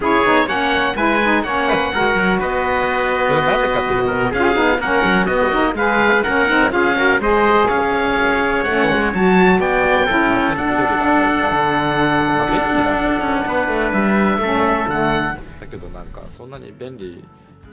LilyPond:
<<
  \new Staff \with { instrumentName = "oboe" } { \time 4/4 \tempo 4 = 125 cis''4 fis''4 gis''4 fis''4~ | fis''4 dis''2.~ | dis''4 f''4 fis''4 dis''4 | f''4 fis''4 f''4 dis''4 |
f''2 fis''4 a''4 | g''2 fis''2~ | fis''1~ | fis''4 e''2 fis''4 | }
  \new Staff \with { instrumentName = "trumpet" } { \time 4/4 gis'4 cis''4 b'4 cis''8 b'8 | ais'4 b'2.~ | b'8 ais'8 gis'4 ais'4 fis'4 | b'4 ais'4 gis'8 ais'8 c''4 |
cis''1 | d''4 a'2.~ | a'1 | b'2 a'2 | }
  \new Staff \with { instrumentName = "saxophone" } { \time 4/4 e'8 dis'8 cis'4 e'8 dis'8 cis'4 | fis'1~ | fis'4 f'8 dis'8 cis'4 b8 dis'8 | gis'4 cis'8 dis'8 f'8 fis'8 gis'4~ |
gis'2 cis'4 fis'4~ | fis'4 e'4 d'2~ | d'1~ | d'2 cis'4 a4 | }
  \new Staff \with { instrumentName = "cello" } { \time 4/4 cis'8 b8 ais4 gis4 ais4 | gis8 fis8 b2. | b,4 cis'8 b8 ais8 fis8 b8 ais8 | gis4 ais8 c'8 cis'4 gis4 |
cis'2 a8 gis8 fis4 | b4 cis'4 d'2 | d2 d'4. cis'8 | b8 a8 g4 a4 d4 | }
>>